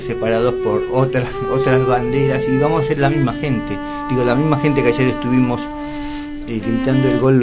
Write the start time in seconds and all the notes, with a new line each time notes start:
0.00 F#4
1.32 G4
1.98 A4
2.99 E4
3.29 D4
6.61 C4
6.90 D4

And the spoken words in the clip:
separados por otras, otras banderas y vamos a ser la misma gente. Digo, la misma gente que ayer estuvimos eh, gritando el gol